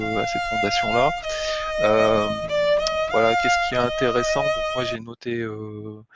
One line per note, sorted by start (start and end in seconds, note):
0.00 1.22 F5
1.22 2.47 D#5
2.49 2.79 D5
2.79 3.10 D#5
3.10 3.72 F5
3.72 4.95 D#5